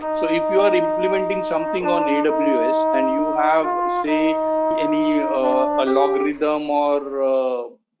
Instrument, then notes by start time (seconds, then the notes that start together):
trombone
0.00 D#4
1.83 D4
2.27 D#4
3.62 F4
4.07 D#4
5.41 D4
5.85 G4